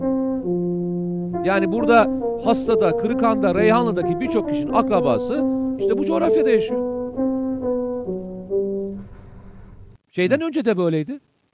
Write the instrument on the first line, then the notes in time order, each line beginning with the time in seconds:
tuba
0.00 C4
0.43 F3
1.33 F4
1.52 E4
1.78 D4
1.98 C4
2.20 A#3
2.42 C4
2.66 A3
2.88 A#3
3.09 C4
3.56 F3
4.01 F4
4.25 E4
4.44 D4
4.68 C4
4.92 B3
5.35 C4
5.78 G3
6.24 A3
6.68 B3
7.15 C4
7.61 B3
8.05 F#3
8.49 G3